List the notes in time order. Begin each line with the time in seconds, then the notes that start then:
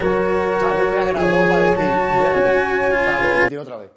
0.00 F#3 F#4 A#4 C#5
1.16 F3 G#4 C#5 G#5
1.75 F#3 F#4 A5
2.32 C#4 G#5
2.91 F4
3.21 B4